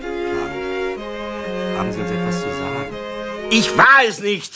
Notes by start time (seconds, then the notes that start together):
0.00 C#4 F4 G#4 F5
0.50 F#4 A#4
0.95 G#3 C5 D#5
1.02 G#4
1.45 F#3
1.92 F3 C#5 F5
2.41 C#3
2.87 G#3 C5 D#5
3.39 F#4 A#4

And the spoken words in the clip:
Planck, haben Sie uns etwas zu sagen? Ich war es nicht!